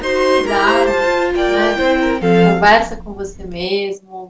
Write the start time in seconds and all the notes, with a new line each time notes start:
0.00 D#4 F#4 C5 C6
0.43 E4 G4 A#4 A#5
0.65 C5
0.86 F4 A5
1.02 F4
1.34 A#3 D5 G5
1.76 C4 E4 C5
2.01 A#4
2.21 F3 C4 A4 F5